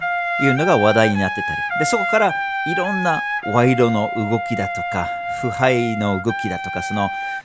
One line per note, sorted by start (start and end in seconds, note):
0.00 0.56 F5
0.56 1.13 G5
1.14 1.70 G#5
1.70 2.27 F5
2.28 2.84 G5
2.84 3.41 G#5
3.42 6.28 F5
6.28 7.41 G5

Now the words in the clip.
いうのが話題になってたり。でそこからいろんな賄賂の動きだとか腐敗の動きだとかその